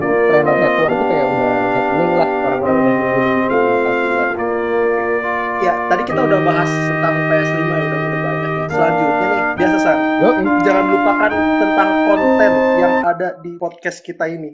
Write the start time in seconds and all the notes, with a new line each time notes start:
0.00 A#3 F4 D5
0.41 C4 D#5
0.85 B3 D4 G4 F5
2.60 C4 D#5
3.49 A3 F4 F5
4.35 A#3 D5
5.23 F4 A#4
6.08 D#3 G4 D#5
8.69 A#3 D4 F5
9.56 D#4 G5
10.43 D4 F4 F5
11.29 D#4 G5
12.16 C4 C5 A5